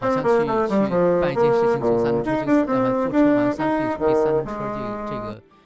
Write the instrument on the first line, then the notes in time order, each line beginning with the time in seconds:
bassoon
0.01 C4
0.23 A#3
0.46 A3
0.69 G3
0.89 F3
1.34 A#3
1.80 A#2
2.25 D#4
2.45 D4
2.66 C4
3.11 D4
3.57 D#4
3.98 D#3
4.44 G#3